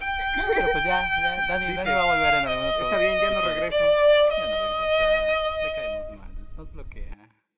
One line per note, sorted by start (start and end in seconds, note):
0.00 1.84 G5
1.85 2.45 F5
2.45 3.68 D#5
3.71 4.30 D5
4.30 6.13 D#5